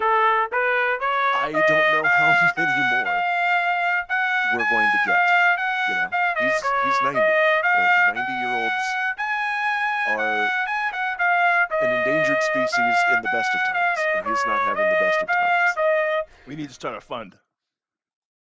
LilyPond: \new Staff \with { instrumentName = "trumpet" } { \time 4/4 \tempo 4 = 118 a'4 b'4 cis''4 dis''4 | f''4 fis''4 f''2 | fis''4 gis''4 f''4 fis''4 | f''8 dis''8 cis''4 dis''4 f''4 |
fis''2 gis''2 | fis''4 gis''8 fis''8 f''4 dis''4~ | dis''4 f''4 fis''4 f''8 dis''8 | cis''4 dis''4 f''4 dis''4 | }